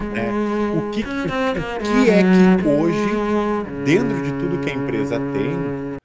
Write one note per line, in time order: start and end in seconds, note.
0.00 1.02 G#3
1.05 1.29 C#4
1.29 1.55 C4
1.57 1.80 A#3
1.80 2.06 G#3
2.06 2.58 F#3
2.61 3.65 G#3
3.65 5.99 C#3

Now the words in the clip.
Né? O, que, o, o que é que hoje, dentro de tudo que a empresa tem,